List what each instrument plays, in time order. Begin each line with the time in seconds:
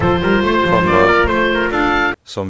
0.00 double bass F3, viola F4, trumpet A4, oboe C5
0.22 double bass G3, trumpet A#4
0.42 double bass A3, trumpet C5
0.64 double bass F3
0.85 double bass A#3, oboe D5
1.07 trumpet A#4
1.26 double bass A3, oboe C5, trumpet C5
1.53 trumpet A#4
1.70 double bass D4, trumpet A4, oboe F5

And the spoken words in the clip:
kommer som